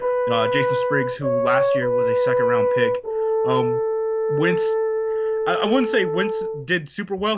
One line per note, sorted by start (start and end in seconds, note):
0.00 1.19 B4
1.21 1.81 C#5
1.81 3.02 B4
3.04 6.67 A4